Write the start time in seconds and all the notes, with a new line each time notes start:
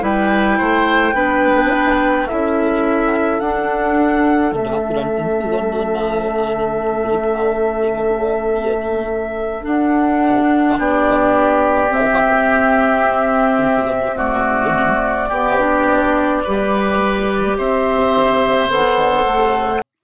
0.00 G3 E4 B4 G5
0.58 A3 C5
1.13 B3 D4 B4
2.27 C#4 E4 A4 E5
3.40 D4 F#5
4.52 A3 C#4 E5
9.62 D4 F#5
10.78 B3 G4 D5
11.89 C4 E5
14.15 A3 F#4 D5
15.28 B3 G4
15.58 D4
16.43 G3 G4 B4
17.57 C4 C5 E5
18.68 B3 A4 F#5
19.25 A3